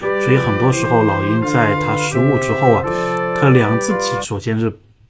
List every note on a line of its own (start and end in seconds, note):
0.01 0.36 G3
0.01 1.41 G4
0.01 0.70 B4
0.01 0.72 D5
0.36 0.71 F3
0.70 1.41 E3
0.70 1.76 C5
0.70 1.42 C5
1.41 2.11 D3
1.41 2.10 F4
1.41 2.12 F5
1.76 2.11 B4
2.10 2.83 C3
2.10 2.81 G4
2.10 3.53 C5
2.10 2.84 E5
2.82 3.50 F3
2.82 3.53 A4
2.82 4.25 D5
3.50 4.21 G3
3.50 3.89 G4
3.50 4.24 B4
3.89 4.24 F4